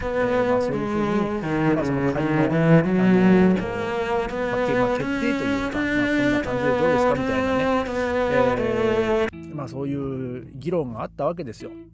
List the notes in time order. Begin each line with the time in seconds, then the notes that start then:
0.01 B3
0.72 G#3
1.42 D#3
1.79 C#3
2.15 D#3
2.50 E3
2.84 F#3
3.59 A#3
4.29 B3
5.00 C#4
5.72 D4
6.44 B3
7.16 C4
7.86 B3
8.57 A3